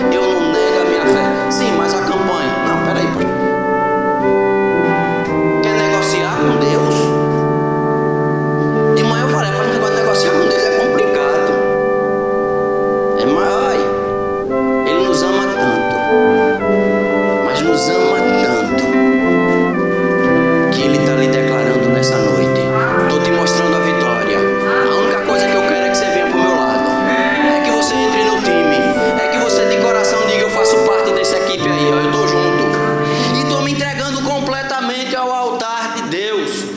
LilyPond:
<<
  \new Staff \with { instrumentName = "trumpet" } { \time 4/4 \tempo 4 = 57 b'2 cis''4 a'4 | b'4 c''4 d''2~ | d''1~ | d''4.~ d''16 e''8 d''8 g''4 e''16~ |
e''8. f''4 e''4 d''4 e''16~ | e''4.~ e''16 d''2~ d''16 | g''4 a''2 g''8 fis''8 | e''2 d''2 | }
  \new Staff \with { instrumentName = "horn" } { \time 4/4 fis'4 g'2 a'4 | g'2 fis'2~ | fis'4 g'2.~ | g'2.~ g'16 a'8 b'16~ |
b'8. a'4 g'8 a'8 b'4 c''16~ | c''2. b'4 | d''4 e''4 d''8 a'8 d''4~ | d''4 cis''4 a'2 | }
  \new Staff \with { instrumentName = "trombone" } { \time 4/4 d'2 e'4 d'4~ | d'4 dis'4 a2~ | a4 b2.~ | b4.~ b16 c'4 d'4 e'16~ |
e'16 d'8 c'8 d'8 e'8 f'8 g'4~ g'16~ | g'4.~ g'16 a'4~ a'16 g'4~ | g'2 fis'4 g'8 a'8 | b'4 a'8 g'8 f'2 | }
  \new Staff \with { instrumentName = "tuba" } { \time 4/4 b8 a8 g4 fis8 e8 fis4 | g8 f8 dis4 d2~ | d4 g2.~ | g4.~ g16 c'4 b8 a8 gis16~ |
gis8. a8 b8 c'8 f4 e8 d16~ | d8. c4 f4~ f16 g4 | b4 c'4 d'8 c'8 b8 a8 | g4 a4 d2 | }
>>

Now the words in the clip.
Eu não nego a minha fé. Sim, mas a campanha. Não, peraí, pastor. Quer negociar com Deus? De manhã eu falei, para negócio negociar com Deus é complicado. É mais, Ele nos ama tanto, mas nos ama tanto que Ele está lhe declarando nessa noite. Estou te mostrando a vitória. A única coisa que eu quero é que você venha para o meu lado. É que você entre no time. É que você de coração diga: Eu faço parte dessa equipe aí. Ó, eu estou junto. E estou me entregando completamente ao altar de Deus.